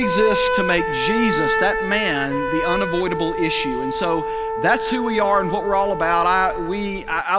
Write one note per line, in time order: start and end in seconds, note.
0.00 0.76 B4
0.76 2.28 A4
2.30 3.04 B4
3.04 7.21 A4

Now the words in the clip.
exist to make Jesus, that man, the unavoidable issue. And so that's who we are and what we're all about. I, we, I,